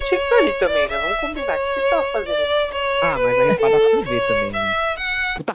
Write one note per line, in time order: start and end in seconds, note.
0.00 0.65 C#5
0.65 0.88 D5
0.89 1.34 E5
1.36 2.26 C#5
2.26 2.71 D5
2.72 3.15 C#5
3.15 3.58 B4
3.58 4.03 A4
4.05 4.50 C#5
4.53 4.96 E5
4.96 5.38 F#5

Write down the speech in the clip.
tinha que estar tá ali também, né? Vamos combinar. O que, que ele tava fazendo ali? Ah, mas a recuada nada a ver também, né? Puta